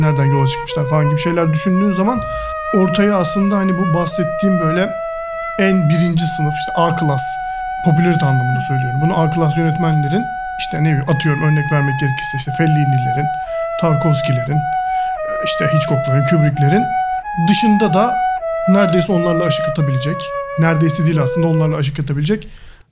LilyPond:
\new Staff \with { instrumentName = "flute" } { \time 4/4 \tempo 4 = 88 ais'4 b'4 cis''4 dis''4~ | dis''4 cis''4 dis''4 e''4~ | e''4 fis''2.~ | fis''1~ |
fis''16 gis''2 fis''4. e''16~ | e''4~ e''16 fis''4 dis''4 e''8.~ | e''16 fis''4 gis''4 fis''8. e''4 | dis''4 cis''2 b'4 | }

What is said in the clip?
nereden yola çıkmışlar falan gibi şeyler düşündüğün zaman ortaya aslında hani bu bahsettiğim böyle en birinci sınıf işte A klas popülerite anlamında söylüyorum. Bunu A klas yönetmenlerin işte ne bileyim atıyorum örnek vermek gerekirse işte Fellini'lerin, Tarkovski'lerin, işte Hitchcock'ların, Kubrick'lerin dışında da neredeyse onlarla aşık atabilecek, neredeyse değil aslında onlarla aşık atabilecek